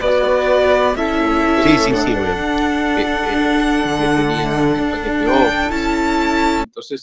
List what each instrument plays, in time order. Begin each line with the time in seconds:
0.00 cello B3, viola F#4, flute B4, violin D5
0.95 cello C#4, viola E4, flute A4, violin E5
1.90 viola D4, cello D4, violin F#5
3.84 cello D3
4.77 cello D4
5.25 violin G5
5.69 cello C#4, viola E4, violin A5